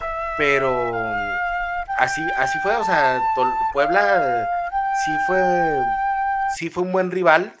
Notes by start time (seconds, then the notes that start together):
0.00 E5
0.92 F5
1.87 G5
2.79 A5
3.75 F5
4.69 G5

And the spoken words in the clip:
pero así, así fue, o sea, Puebla sí fue, sí fue un buen rival.